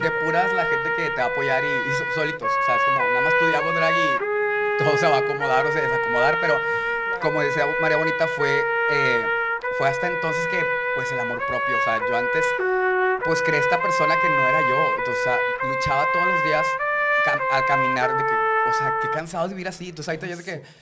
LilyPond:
\new Staff \with { instrumentName = "trumpet" } { \time 4/4 \tempo 4 = 100 ais'2 b'2 | cis''4 b'4 cis''4 gis'4~ | gis'4 ais'2. | b'2 ais'2 |
b'2. cis''4 | b'4 fis'4 b'4 c''4~ | c''4 b'4 c''2 | d''4 c''4 a'2 | }